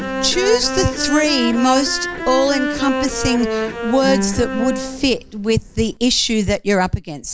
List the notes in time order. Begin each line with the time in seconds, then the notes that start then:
0.00 C4
0.34 B3
0.62 C4
0.96 D4
1.26 E4
1.54 C4
1.85 F4
2.18 E4
2.47 D4
2.78 C4
3.08 A#3
3.39 A3
3.70 A#3
4.03 G3
4.35 C4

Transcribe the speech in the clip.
choose the three most all encompassing words that would fit with the issue that you're up against.